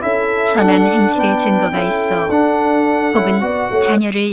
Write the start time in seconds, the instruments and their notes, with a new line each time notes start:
0.00 tuba C#4, trombone E4, horn A4, trumpet E5
0.57 trombone D4, tuba D4, trumpet F#5
1.14 tuba B3, horn B4, trumpet G5
1.72 tuba C#4, trombone E4, horn A4
2.29 tuba D4, trombone D4, trumpet F#5
3.13 tuba C#4, trombone E4
3.40 tuba B3, trombone F#4, horn D5
3.70 tuba A3, horn C#5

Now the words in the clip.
선한 행실의 증거가 있어 혹은 자녀를